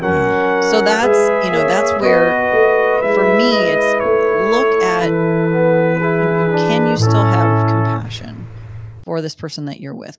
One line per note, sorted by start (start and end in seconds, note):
0.00 1.01 F#3
0.00 1.00 C#4
0.00 1.00 A#4
0.00 1.02 F#5
1.00 1.50 G#3
1.00 2.01 G#4
1.00 1.50 B4
1.00 2.01 E5
1.50 2.00 A#3
1.50 2.00 C#5
2.00 2.51 B3
2.00 3.02 F#4
2.00 4.50 B4
2.00 3.01 D#5
2.51 3.01 A3
3.01 4.02 G#3
3.01 5.50 E4
3.01 3.51 E5
3.51 3.99 D#5
3.99 5.00 A3
3.99 4.99 C#5
4.52 5.98 A4
5.00 6.97 E3
5.00 7.00 B4
5.50 6.00 B3
5.98 6.50 E4
5.98 6.98 G#4
6.50 7.00 D4
6.97 7.97 A2
6.97 8.01 A4
7.03 8.04 C#4
7.03 8.03 E4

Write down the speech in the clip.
Yeah. So that's, you know, that's where eh, for me it's look at eh, you know, can you still have compassion for this person that you're with?